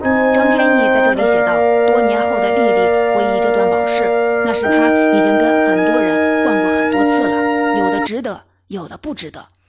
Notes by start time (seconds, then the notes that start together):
0.00 C4 D#4 C5 G#5
0.57 G5
1.16 A#3 A#4 D5 F5
4.62 D#4 D#5 G5
5.76 G#5
6.91 D4 F5 A#5